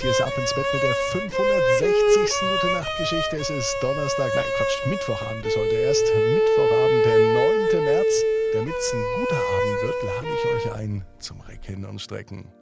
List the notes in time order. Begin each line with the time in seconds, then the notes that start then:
0.00 C5
0.25 C#5
1.32 C5
1.81 G#4
2.29 C#5
2.82 D#5
3.38 C#5
5.43 A4
8.66 B4
10.22 A#4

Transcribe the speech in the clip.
Hier ist Ab ins Bett mit der 560. Gute Nacht Geschichte. Es ist Donnerstag, nein Quatsch, Mittwochabend ist heute erst. Mittwochabend, der 9. März. Damit es ein guter Abend wird, lade ich euch ein zum Recken und Strecken.